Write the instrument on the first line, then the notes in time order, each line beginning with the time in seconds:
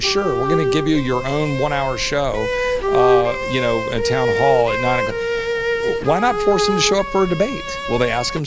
viola
0.02 G4
0.93 C5
2.34 B4
2.81 G4
3.24 C5
3.97 A#4
4.67 C5
5.10 A#4
6.04 G#4
6.98 C#5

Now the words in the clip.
"Sure, we're going to give you your own one-hour show," uh, you know, a town hall at nine o'clock, why not force him to show up for a debate? Will they ask him